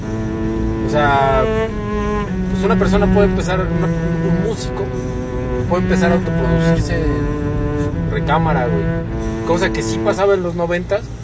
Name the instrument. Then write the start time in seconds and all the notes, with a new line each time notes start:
cello
0.00 A2
1.15 A3
1.69 G#3
2.30 F#3
3.40 E3
4.54 B2
5.66 F#3
6.23 E3
6.79 D3
7.92 E3
9.06 A2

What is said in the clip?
o sea, pues una persona puede empezar, una- un, músico puede empezar a autoproducirse en su recámara, güey. Cosa que sí pasaba en los noventas,